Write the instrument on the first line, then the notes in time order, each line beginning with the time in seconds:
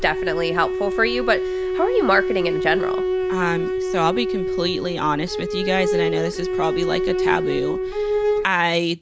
viola
0.00 F#4
5.27 G#4
6.34 F#4
7.91 G#4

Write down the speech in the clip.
definitely helpful for you, but how are you marketing in general? Um, so I'll be completely honest with you guys, and I know this is probably like a taboo. I